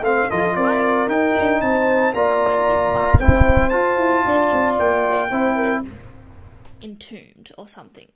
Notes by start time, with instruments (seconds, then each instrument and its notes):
0.00 tuba A3, trombone C4, horn F5, trumpet F5
0.29 tuba F3, trombone F4, horn A4, trumpet D#5
0.56 tuba C4, horn A#4, trumpet D5
1.06 tuba D#4, trombone D#4, trumpet G5
1.39 tuba D4
1.60 tuba C4, horn C5, trumpet A5
2.13 tuba A#3, trombone F4, horn D5, trumpet A#5
3.19 tuba C4, trombone E4, horn C5, trumpet G5
3.69 trombone F4, tuba F4, trumpet A5
3.97 tuba E4
4.25 tuba D4, horn D5
4.52 tuba C4
4.78 tuba A#3, trumpet G5
5.30 tuba C4, trombone E4, horn C5
5.55 horn A#4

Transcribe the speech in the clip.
because I assume because from when his father died, he said in two weeks he's getting entombed or something.